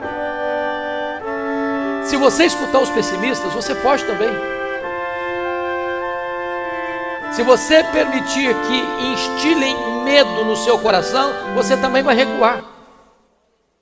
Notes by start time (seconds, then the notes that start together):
0.00 B3 D4 D5 G5
1.20 C#4 A4 E5 A5
1.80 G4
2.41 D4 F4 D5
3.61 E4 G4 G5
4.21 C5
4.81 F4 A5
5.42 G5
5.99 A5
6.61 E4
7.20 D4 E4 E5
7.84 C#4
8.41 D4 F4 A4
9.03 C4
9.60 A#3 D5
10.20 A3
10.83 B3 G4 G5
11.41 G3 F4 B4
12.00 A3 E4 C5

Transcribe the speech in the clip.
Se você escutar os pessimistas, você foge também. Se você permitir que instilem medo no seu coração, você também vai recuar.